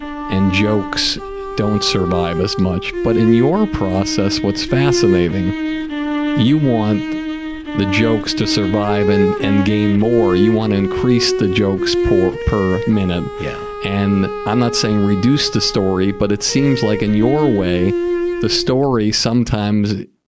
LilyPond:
\new Staff \with { instrumentName = "viola" } { \time 4/4 \tempo 4 = 102 d'2 g'2~ | g'4 f'4 dis'2 | f'4 dis'4 d'4 dis'4~ | dis'4 d'4 dis'4 gis'4 |
cis'8 dis'8 f'4 fis'2 | f'4 ais'4 gis'2~ | gis'1 | ais'4 dis'4 f'2 | }